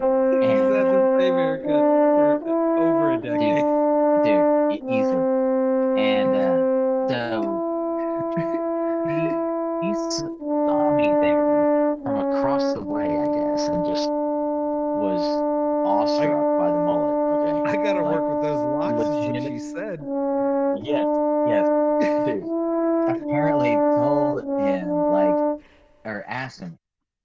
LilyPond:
\new Staff \with { instrumentName = "horn" } { \time 4/4 \tempo 4 = 75 c'2 d'4 e'4 | d'2 c'2~ | c'4 e'2.~ | e'4 d'2 cis'4 |
d'1~ | d'1~ | d'4 cis'4 d'2 | e'4 d'4. cis'8 d'4 | }